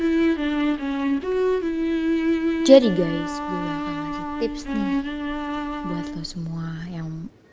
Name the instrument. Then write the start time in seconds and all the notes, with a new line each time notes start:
viola
0.00 E4
0.36 D4
0.78 C#4
1.22 F#4
1.61 E4
2.80 D4
4.65 C#4
5.03 D4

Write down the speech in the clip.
Jadi guys gue bakal ngasih tips nih buat lo semua yang